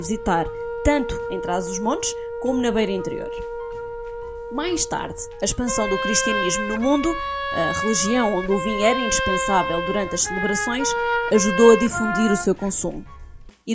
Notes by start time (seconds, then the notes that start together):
0.00 A#4
5.66 C5
6.81 C#5
8.49 C5
10.23 G#4
10.78 A#4
11.32 C5
11.90 F4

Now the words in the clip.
visitar, tanto em Trás-os-Montes como na beira interior. Mais tarde, a expansão do cristianismo no mundo, a religião onde o vinho era indispensável durante as celebrações, ajudou a difundir o seu consumo. E